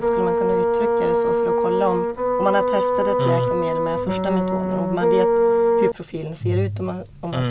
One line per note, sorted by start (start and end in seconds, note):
0.00 2.14 A#3
2.16 4.06 B3
4.06 4.99 F#3
4.99 5.92 A#3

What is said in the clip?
Skulle man kunna uttrycka det så för att kolla om, om man har testat ett mm. läkemedel med första metoden och man vet hur profilen ser ut om man, om man mm.